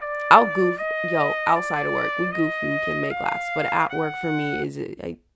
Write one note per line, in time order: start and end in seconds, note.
0.00 0.77 D5
0.77 1.55 D#5
1.55 2.32 D5
2.32 3.10 D#5
3.10 3.87 F5
3.89 4.64 F#5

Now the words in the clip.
I'll goof, yo, outside of work, we goofy, we can make laughs, but at work for me is I